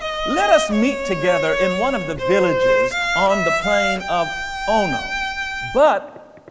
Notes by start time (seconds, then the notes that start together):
0.00 D#5
0.71 C#5
2.19 C5
2.91 F5
3.29 E5
3.61 F5
3.99 G5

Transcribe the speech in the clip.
Let us meet together in one of the villages on the plain of Ono. But